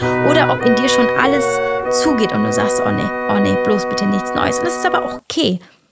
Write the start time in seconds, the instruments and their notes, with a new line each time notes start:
0.00 tuba B2, trombone D#4, horn F#4, trumpet B4
0.59 tuba B3, trombone F#4, horn B4, trumpet D#5
1.20 tuba A#3, horn C#5, trumpet F#5
1.83 tuba B3, horn B4, trumpet D#5